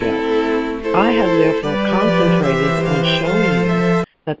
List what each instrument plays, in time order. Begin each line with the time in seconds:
0.00 cello A3, viola C4, violin E4 A4
0.82 viola E4, violin A4 C5
1.62 cello G3, viola G4, violin B4 D5
2.04 cello F3
2.42 cello E3, violin C5 E5
2.85 violin F5
3.04 violin G5
3.23 cello F3, viola A4, violin F5
3.68 violin E5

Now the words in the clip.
yet. I have therefore concentrated on showing you that